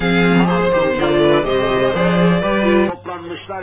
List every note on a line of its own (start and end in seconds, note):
0.00 0.71 F3
0.00 0.46 C4
0.00 0.47 G#4
0.00 0.46 F5
0.46 0.70 G#4
0.46 0.94 C5
0.46 1.20 C5
0.72 0.96 D#3
0.72 0.96 G4
0.96 1.44 D3
0.96 1.43 F4
0.96 1.45 D5
1.21 1.45 B4
1.43 1.93 C3
1.43 1.92 G4
1.43 2.40 C5
1.43 1.93 D#5
1.94 2.43 F3
1.94 2.42 G#4
1.94 2.90 D5
2.40 2.90 G3
2.40 2.63 G4
2.40 2.88 B4
2.63 2.87 F4